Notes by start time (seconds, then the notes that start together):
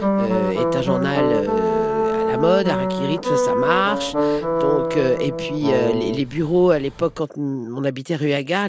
0.00 G3
0.28 F#3
0.53 E3
0.85 F#3
1.13 D3
1.45 A3
2.62 F#3
3.22 B3
3.85 C#3
4.12 D3
4.40 E3
5.60 A2